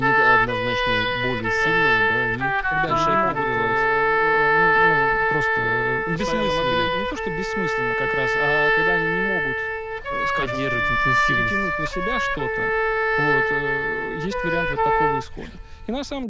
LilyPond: \new Staff \with { instrumentName = "oboe" } { \time 4/4 \tempo 4 = 126 a'4 b'2 a'4~ | a'4 g'8 fis'8 e'4 a'4~ | a'1~ | a'4 b'2 a'4~ |
a'1~ | a'4 cis''4 d''2~ | d''4 cis''4 a'2~ | a'2 b'4 a'4 | }